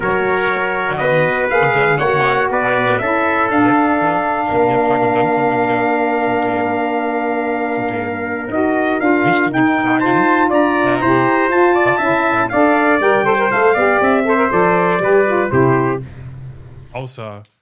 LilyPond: <<
  \new Staff \with { instrumentName = "trumpet" } { \time 4/4 \tempo 4 = 120 cis''2 dis''4 f''4 | fis''4 d''4 e''4 f''4~ | f''1~ | f''1~ |
f''4 dis''4 f''4 g''4 | a''4 ais''2 a''4~ | a''4 f''4 g''4 f''4 | e''4 d''2 c''4 | }
  \new Staff \with { instrumentName = "trumpet" } { \time 4/4 ais'2 b'2 | cis''4 b'4 a'2~ | a'4 ais'2.~ | ais'1~ |
ais'1 | c''4 d''4 c''4. d''8 | e''4 d''4. c''4 d''8~ | d''8 c''4. b'4 g'4 | }
  \new Staff \with { instrumentName = "saxophone" } { \time 4/4 fis'2. gis'4 | fis'2 e'4 d'4~ | d'1~ | d'1~ |
d'4 fis'4 f'4 dis'4 | f'2 g'4 f'4 | e'4 a'4 ais'8 a'16 ais'16 a'8 g'8~ | g'8 a'16 ais'16 a'4 g'8 f'8 e'4 | }
  \new Staff \with { instrumentName = "tuba" } { \time 4/4 fis2 b4 ais8 gis8 | ais4 b4 cis'4 d'4~ | d'4 ais2.~ | ais1~ |
ais4 dis'4 d'4 dis'4~ | dis'4 d'4 e'4 f'4 | cis'4 d'4 g4 a8 b8 | c'4 f4 g4 c4 | }
>>